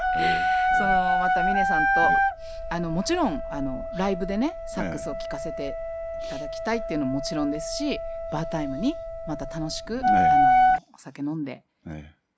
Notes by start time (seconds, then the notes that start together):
0.00 F#5
1.53 G5
2.30 E5
10.00 F#5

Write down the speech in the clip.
うんその、また、峰さんうとん、あの、もちろん、あの、ライブでね、サックスを聴かせていただきたいっていうのももちろんですし、バータイムに、また楽しく、はいあの、お酒飲んで、え